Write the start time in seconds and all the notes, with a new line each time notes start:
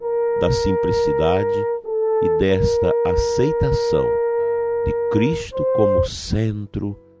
0.00 A#4
1.84 A4
2.48 A#4
5.51 C5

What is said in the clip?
da simplicidade e desta aceitação de Cristo como centro